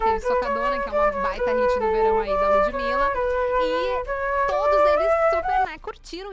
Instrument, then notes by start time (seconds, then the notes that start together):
flute
0.00 A4
0.23 B4
0.44 C#5
0.91 D5
1.12 C#5
1.37 B4
1.80 A4
2.26 D5
2.71 C#5
3.14 B4
4.06 C#5
4.51 D5
4.96 E5
5.42 F#5